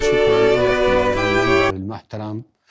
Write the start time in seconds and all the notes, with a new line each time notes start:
0.00 D4 F#4 A4 D5
0.30 C#4
0.55 B3 B4
1.13 E4 G4 G5
1.45 C#5